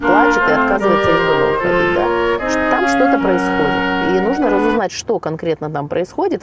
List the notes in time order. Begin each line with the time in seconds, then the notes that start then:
0.00 A#3 D4 F4 A#4
0.39 A3 C4 C5
0.79 G3 G4 A#4 D5
1.04 F3
1.18 D#3 C5
1.58 F3 F4 A4
1.99 A#3 A#4 C#5
2.38 C4 D#4 G#4 D#5
2.77 C#4 F5
3.19 F#3 A#4 F#5
4.40 B3 D4 B4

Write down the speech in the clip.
плачет и отказывается из дома выходить, да, там что-то происходит. И нужно разузнать, что конкретно там происходит.